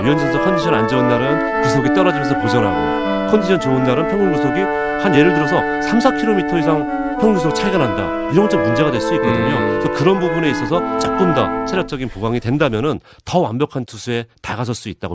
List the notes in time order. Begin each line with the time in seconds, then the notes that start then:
0.00 E3 E4 G#4 C#5
0.18 E5
0.33 D5
0.59 A3 A4 C#5
0.89 B3 D4 D5
1.20 C#4 E4 E5
1.49 A3 C#4
1.79 D4 F#5
2.10 C#4
2.39 B3 B4
2.72 A3
2.98 G3 E5
3.57 A3 C#4 A4
4.16 D3 D4 F#5
6.58 D4
6.85 C#4
7.13 B3 B4
7.45 A3
7.72 G#3 E4 E5
8.35 E3 G#4 D5
8.92 A3 A4 C5
9.50 D3 F4 B4
10.12 E3 E4 G#4
10.40 D4
10.70 A2 C4 E4 A4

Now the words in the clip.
류현진 선수 컨디션 안 좋은 날은 구속이 떨어지면서 고전하고 컨디션 좋은 날은 평균 구속이 한 예를 들어서 3, 4km 이상 평균 구속 차이가 난다. 이러면 좀 문제가 될 수 있거든요. 음. 그래서 그런 부분에 있어서 조금 더 체력적인 보강이 된다면은 더 완벽한 투수에 다가설 수 있다고